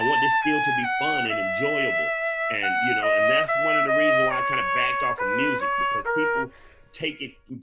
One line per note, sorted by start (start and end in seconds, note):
0.00 0.43 A5
0.43 0.84 G#5
0.84 1.27 F#5
1.29 2.58 E5
2.61 3.02 F#5
3.02 3.45 D#5
3.47 3.87 E5
3.87 4.30 D#5
4.30 5.16 C#5
5.18 5.60 B4
5.60 6.03 C#5
6.05 6.48 A#4